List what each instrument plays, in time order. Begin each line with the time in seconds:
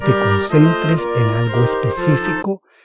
0.00 bassoon G3, clarinet G4, oboe A#4, flute D5
0.48 bassoon A3, clarinet F4, oboe C5, flute D#5
0.96 bassoon A#3, oboe A#4, flute D5
1.47 bassoon D#3, clarinet G4, flute C5
1.95 bassoon F3, clarinet F4, oboe A4
2.20 clarinet D#4